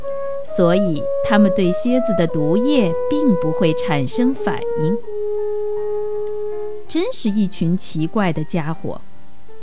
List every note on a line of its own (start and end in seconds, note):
0.00 0.45 C#5
0.47 0.93 D#5
0.94 1.62 C#5
1.62 1.85 D#5
1.86 2.27 E5
2.27 4.09 B4
4.11 4.33 A4
4.36 4.57 G#4
4.57 5.03 A#4
5.03 6.85 G#4